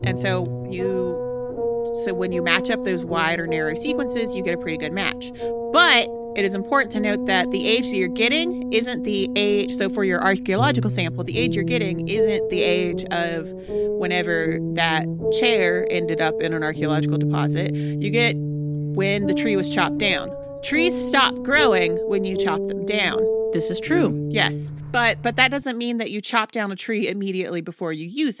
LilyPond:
\new Staff \with { instrumentName = "tuba" } { \time 4/4 \tempo 4 = 78 b,4 b4 ais4 b4 | fis8 ais8 b2 ais4~ | ais4 b2.~ | b4.~ b16 b,4 e4 a16~ |
a16 gis8 fis4 gis4 e4 a16~ | a4.~ a16 d2~ d16~ | d4 d'4 cis'4 b4 | a4 g4 a4 d4 | }